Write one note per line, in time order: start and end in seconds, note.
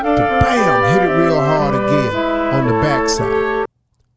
0.00 0.28 D4
0.00 0.52 A4
0.00 1.33 D5
0.00 0.54 F5
0.28 0.54 C4
0.54 1.06 B3
0.54 2.11 G4
0.54 0.81 G5
0.81 1.07 F5
1.06 1.57 C4
1.06 1.59 E5
1.33 1.59 C5
1.57 2.10 G3
1.57 2.64 B4
1.57 2.11 D5
2.11 2.63 G#3
2.11 3.15 E4
2.11 2.62 E5
2.62 3.66 A3
2.62 3.16 A4
2.62 3.14 C#5
3.16 3.66 G4
3.16 3.66 A4
3.16 3.66 C#5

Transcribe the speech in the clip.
to bam, hit it real hard again on the backside.